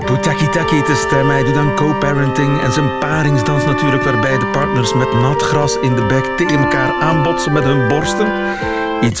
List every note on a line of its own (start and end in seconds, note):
0.00 0.55 G3
0.00 3.21 G4
0.00 2.14 D5
0.00 2.13 A#5
0.56 1.10 A3
1.10 1.62 A#3
1.62 2.15 G3
2.13 3.22 C4
2.13 3.21 D#5
2.13 4.27 A5
3.22 4.29 D4
3.22 4.25 F#4
3.22 4.81 D5
4.25 4.81 G3
4.25 6.39 G4
4.25 6.42 A#5
4.81 5.33 A3
4.81 5.35 C5
5.33 5.86 A#3
5.33 8.02 D5
5.88 6.41 C4
6.42 6.95 D4
6.42 7.49 F4
6.42 7.47 A5
6.95 7.49 C4
7.47 8.02 B3
7.47 8.02 G4
7.47 9.07 G5
8.02 8.55 G3
8.02 8.56 F4
8.02 8.56 B4
8.57 9.10 A3
8.57 9.10 E4
8.57 9.10 C5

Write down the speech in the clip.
Putakitaki te stemmen. Hij doet dan co-parenting en zijn paringsdans natuurlijk, waarbij de partners met nat gras in de bek tegen elkaar aanbotsen met hun borsten. Iets